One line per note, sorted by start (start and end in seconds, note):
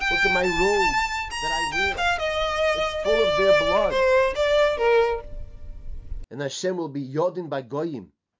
0.00 0.42 G5
0.42 1.29 A5
1.30 1.71 A#5
1.71 1.93 G5
1.97 2.18 F5
2.18 3.04 D#5
3.04 3.90 D5
3.90 4.33 C5
4.35 4.77 D5
4.77 5.20 A#4